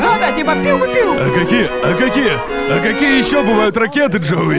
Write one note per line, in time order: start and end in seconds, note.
0.00 0.44 G#3
0.00 0.42 G#4
0.00 0.42 B4
0.00 0.41 F5
0.42 0.81 F#3
0.42 0.82 C#4
0.42 0.82 A#4
0.42 0.63 F#5
0.64 0.84 E5
0.81 1.22 B3
0.81 1.00 B3
0.81 1.64 F#4
0.81 1.03 D#5
1.00 1.21 C#4
1.00 1.23 C#5
1.22 1.63 B2
1.22 1.43 D#4
1.22 1.45 B4
1.43 1.64 E4
1.43 1.65 C#5
1.64 1.84 B3
1.64 2.07 F#4
1.64 2.29 B4
1.64 2.47 D#5
1.84 2.05 A#3
2.07 2.26 G#3
2.07 2.48 G#4
2.26 2.46 A#3
2.26 2.48 A#4
2.48 2.68 B3
2.48 3.07 C#4
2.48 2.88 G#4
2.48 2.89 F5
2.68 2.87 C#4
2.87 3.08 A#3
2.87 3.29 A#4
2.87 3.30 F#5
3.07 3.29 D#4
3.07 3.48 F#4
3.31 3.48 B3
3.31 3.66 B4
3.31 3.66 G#5
3.48 3.66 C#4
3.48 3.66 F4